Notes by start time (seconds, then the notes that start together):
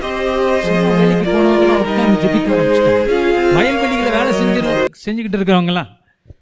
0.00 C4 G4 C5 D#5
0.62 F3 G#4
1.23 A#3 F4 A#4 D5
1.54 G#3
1.82 G3 D#4 D#5
2.13 D#3
2.45 G#3 G#4 C5
3.06 C#4 F4 F5
3.34 C4
3.68 A#3 A#4 C#5
4.00 G#3
4.30 F#3 D#5
4.59 D#3 G#4 C5
4.76 F#4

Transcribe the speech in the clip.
சும்மா வேலைக்கு போனவங்கலாம் உட்காந்து ஜெபிக்க ஆரம்பிச்சிட்டாங்க. வயல்வெளிகளை வேலை செஞ்சு செஞ்சுக்கிட்டு இருக்கிறவங்களாம்